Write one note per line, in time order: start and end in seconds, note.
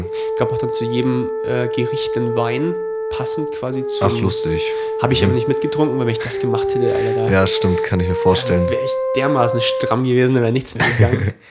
0.00 3.68 A4
3.68 4.21 G#4
4.22 6.29 A4
6.29 7.34 G4
7.37 7.89 A4
7.90 8.41 A#4
8.41 9.99 C5